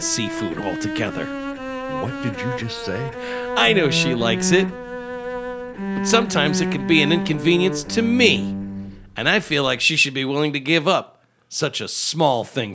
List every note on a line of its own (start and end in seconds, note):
0.00 0.52 E4
0.55 1.07 D#4
1.07 1.56 C#4
1.56 2.08 C4
2.08 2.34 C#4
2.34 2.60 B3
2.61 3.13 A#3
3.13 3.65 B3
3.66 4.18 E3
4.19 4.69 F#3
4.69 5.73 B3
5.77 6.26 G3
6.26 6.76 F#3
6.76 7.28 G3
7.32 7.84 D3
7.86 8.90 G2